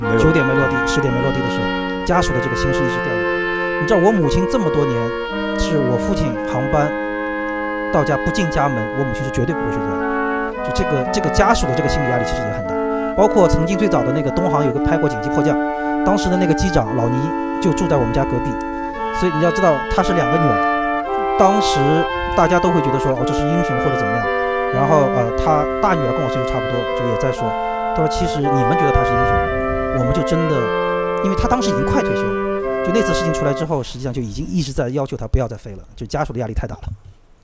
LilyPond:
<<
  \new Staff \with { instrumentName = "flute" } { \time 4/4 \tempo 4 = 57 ais'2 c''2 | cis''4 dis''4 c''2~ | c''4 cis''4 dis''4 e''4~ | e''2 fis''4. g''8 |
a''2. f''4 | g''4 a''4 f''2 | e''2 f''4 g''8 f''8 | e''4 d''2 e''4 | }
  \new Staff \with { instrumentName = "oboe" } { \time 4/4 f'4 ais'4 a'2 | ais'2 gis'2~ | gis'4. fis'8 b'8 a'8 gis'4 | a'1~ |
a'2 cis''4 d''4 | c''2 d''2 | c''2. d''4~ | d''8 c''4. b'4 c''4 | }
  \new Staff \with { instrumentName = "clarinet" } { \time 4/4 cis'2 f'2~ | f'4 dis'2.~ | dis'4 cis'4 b2 | cis'8 d'8 e'8 cis'8 d'2 |
e'2 a'2 | g'4 f'8 g'8 a'4 g'4~ | g'2 a'4 g'4~ | g'8 a'16 ais'16 a'4 g'2 | }
  \new Staff \with { instrumentName = "bassoon" } { \time 4/4 ais4 fis4 f2 | ais4 g4 gis2~ | gis4 a4 gis8 fis8 e4 | a8 b8 cis'8 a8 d'2 |
cis'2 a4 d'4 | e'4 f'8 e'8 d'8 c'8 b8 g8 | c'4. b8 a4 b4 | c'4 f4 g4 c4 | }
>>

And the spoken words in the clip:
九点没落地，嗯十点没落地的时候，家属的这个心是一直吊着的。你知道我母亲这么多年，是我父亲航班到家不进家门，我母亲是绝对不会睡觉的。就这个这个家属的这个心理压力其实也很大。包括曾经最早的那个东航有个拍过紧急迫降，当时的那个机长老倪就住在我们家隔壁，所以你要知道他是两个女儿，当时大家都会觉得说哦这是英雄或者怎么样。然后呃，他大女儿跟我岁数差不多，就也在说，他说其实你们觉得他是英雄，我们就真的，因为他当时已经快退休了。就那次事情出来之后，实际上就已经一直在要求他不要再飞了，就家属的压力太大了。